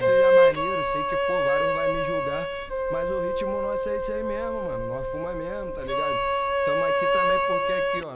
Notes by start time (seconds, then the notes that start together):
0.00 C5
0.55 C#5
2.69 C5
5.88 C#5